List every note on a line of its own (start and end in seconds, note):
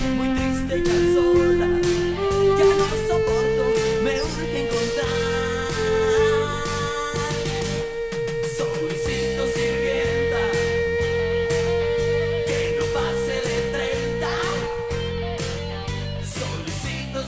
0.00 0.72 C4
0.72 2.16 F4
2.16 2.88 G4
2.88 4.32 A4
4.34 5.75 A#4
5.75 6.47 A4
6.50 16.25 A#4